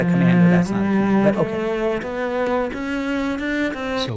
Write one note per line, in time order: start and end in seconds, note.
0.00 0.65 F3
0.65 1.33 G3
1.33 2.01 A3
2.02 2.70 B3
2.73 3.38 C#4
3.38 3.73 D4
3.73 4.08 C4